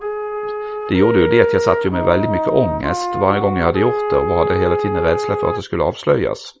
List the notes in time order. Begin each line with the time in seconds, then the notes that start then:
0.00 G#4
0.93 A#4
1.90 D#4
2.82 F4
3.26 F#4
3.73 G#4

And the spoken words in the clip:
det gjorde ju det att jag satt ju med väldigt mycket ångest varje gång jag hade gjort det och hade hela tiden rädsla för att det skulle avslöjas.